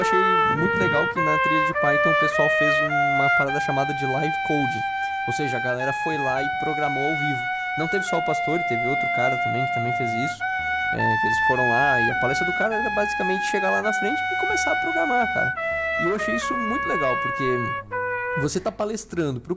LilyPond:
\new Staff \with { instrumentName = "trumpet" } { \time 4/4 \tempo 4 = 104 a'4 ais'4 c''4 d''4 | dis''4 f''4 g''2~ | g''2 gis''4 fis''4~ | fis''2 f''2~ |
f''2 fis''4 a''4 | gis''4 fis''4 gis''2 | fis''2. e''4 | dis''8 cis''2~ cis''8 b'4 | }